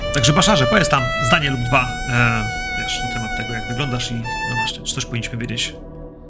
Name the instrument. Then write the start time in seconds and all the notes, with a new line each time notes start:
violin
0.00 D5
0.97 E5
1.41 F#5
4.23 A5